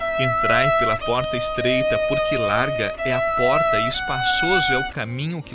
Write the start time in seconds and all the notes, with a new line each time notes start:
0.00 E5
1.00 D#5
2.98 E5
3.93 F#5